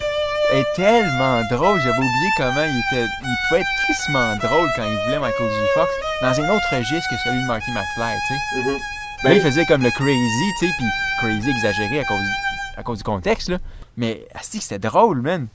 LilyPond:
\new Staff \with { instrumentName = "violin" } { \time 4/4 \tempo 4 = 150 d''2 f''2 | e''4 a''4 g''2 | fis''4 g''4 fis''4 e''4 | dis''4 cis''2 dis''4 |
f''4 fis''2 gis''4~ | gis''2. g''4~ | g''8 gis''8 ais''4. gis''8 g''4~ | g''8 gis''4. g''2 | }